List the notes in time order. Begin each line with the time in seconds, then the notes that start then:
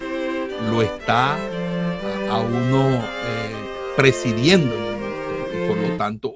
0.00 C4 E4 G4 C5
0.49 B3 D4 D5
1.00 A3 A4 C5 E5
1.25 G3
1.50 F3 D5
1.99 G3 G4 B4
2.48 C4 C5 E5
2.98 G#4 D5 F5
3.50 G4 C5 D#5
3.76 A#3
4.00 A3 F4
4.49 A#3 A#4 D5
4.98 D#3 G4 C5
5.50 F3 F4 A4
5.74 D#4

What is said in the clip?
lo está a, uno eh, presidiendo en el ministerio y por lo tanto